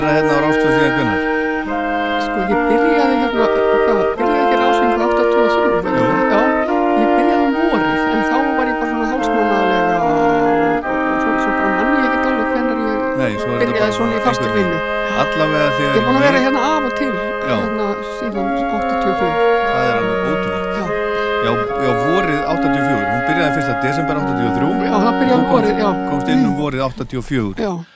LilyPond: <<
  \new Staff \with { instrumentName = "flute" } { \time 4/4 \tempo 4 = 72 g''2 f''2 | dis''4 f''4 d''4 c''8 dis''8 | f''4 g''2 f''4~ | f''4 dis''2 c''4 |
dis''1~ | dis''2 f''2 | dis''2 f''2~ | f''4 fis''2. | }
  \new Staff \with { instrumentName = "oboe" } { \time 4/4 ais'2 c''4 ais'4~ | ais'4 c''4 ais'4 a'4 | ais'2. c''4 | ais'8 gis'8 g'2. |
c''1~ | c''2 cis''2~ | cis''4 c''4 cis''4 gis'4~ | gis'4 ais'2. | }
  \new Staff \with { instrumentName = "clarinet" } { \time 4/4 dis'2. d'4 | g'4 f'2 dis'4 | f'4 dis'2. | d'4 dis'2. |
gis'1~ | gis'2. ais'4~ | ais'4 gis'2 cis'4~ | cis'1 | }
  \new Staff \with { instrumentName = "bassoon" } { \time 4/4 dis2 gis4 ais4 | dis4 a4 ais4 c'4 | d'4 dis'2 a4 | ais4 c'2. |
gis1~ | gis2 cis'8 c'8 ais8 gis8 | fis4 gis4 cis4 cis'4 | cis4 fis2. | }
>>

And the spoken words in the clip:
vera hérna á Rástvö síðan hvennar Sko, ég byrjaði hérna, hvað, byrjaði ekki rásin hvað 83 eða hvað? Já, ég byrjaði um vorið, en þá var ég bara svona hálsmánaðlega og, og, og svona, svo bara manni ég ekki alveg hvenar ég Nei, svo byrjaði bara svona í fastur einhvern vinnu. veginn. Allavega þegar Ég er búin að vera hérna af og til, Já. hérna síðan 84. Það er alveg ótrúlegt. Já. Já, já, vorið 84. Hún byrjaði 1. desember 83. Já, það byrjaði um vorið, já. Komst inn um vorið 84. Já.